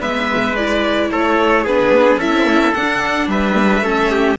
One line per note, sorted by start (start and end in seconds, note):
0.00 1.10 G#3
0.00 0.55 B3
0.00 1.09 B4
0.00 0.55 E5
0.55 1.67 E4
0.55 1.10 D5
1.11 1.66 A3
1.11 1.63 A4
1.11 1.66 C#5
1.63 2.16 B3
1.63 2.20 D4
1.63 2.17 G#4
1.63 2.20 B4
2.16 2.71 C#4
2.16 2.74 E4
2.16 3.27 A4
2.16 2.73 E5
2.73 3.83 D4
2.73 3.27 D4
2.73 3.28 F#5
3.27 3.80 G3
3.27 3.84 B4
3.27 4.36 E5
3.80 4.35 A3
3.80 4.36 C#4
3.80 4.11 A4
4.11 4.36 G4